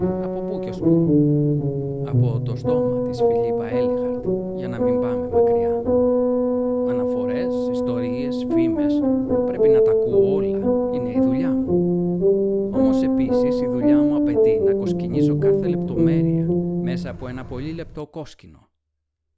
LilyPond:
\new Staff \with { instrumentName = "tuba" } { \time 4/4 \tempo 4 = 113 fis4. e8 d4 cis4 | b,4 b4 ais4 b4 | fis4 b4 ais4 b4~ | b1 |
e'8 d'8 c'8 b8 a4 g4 | b4 c'4 f4 g4 | c'4 b4 d'4 a8 g8 | f8 d8 g8 f8 e4 f4 | }